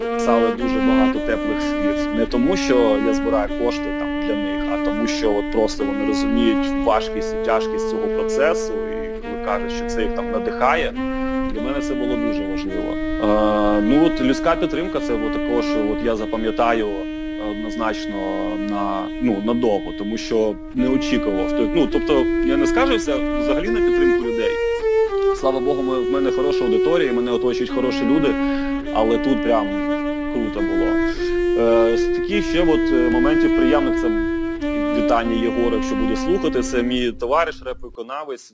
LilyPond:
\new Staff \with { instrumentName = "viola" } { \time 4/4 \tempo 4 = 52 ais8 c'8 d'4 cis'4 d'4~ | d'4 cis'4 a2 | ais4. c'8 d'4 dis'4~ | dis'4 d'4 dis'2~ |
dis'2 d'4 e'4 | d'8 f'8 ais'8 a'16 g'16 fis'2 | cis'4 d'4. e'8 f'4 | e'2 d'8 c'4. | }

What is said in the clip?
писали дуже багато теплих слів. Не тому, що я збираю кошти там для них, а тому, що от просто вони розуміють важкість і тяжкість цього процесу, і коли кажуть, що це їх там надихає. Для мене це було дуже важливо. А, Ну от людська підтримка, це також, от я запам'ятаю однозначно на ну надовго, тому що не очікував. Ну тобто я не скажився взагалі на підтримку людей. Слава Богу, ми, в мене хороша аудиторія, мене оточують хороші люди, але тут прям круто було. Е, З таких ще от е, моментів приємних це вітання Єгора, якщо буде слухати. Це мій товариш, реп-виконавець.